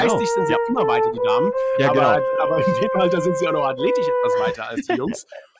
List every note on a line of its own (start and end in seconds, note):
0.00 0.75 A#4
0.75 1.13 A4
1.16 1.52 B4
1.52 3.78 C5
3.78 4.54 B4